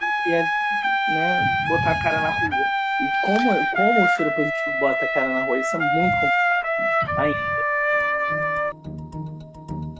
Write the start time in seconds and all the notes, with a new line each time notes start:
0.00 G#5
0.83 G5
1.65 G#5
2.51 G5
3.75 F5
4.18 E5
5.79 F5
6.63 E5
7.06 D5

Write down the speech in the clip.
que é né, botar a cara na rua. E como, como o soro positivo bota a cara na rua, isso é muito complicado né? ainda.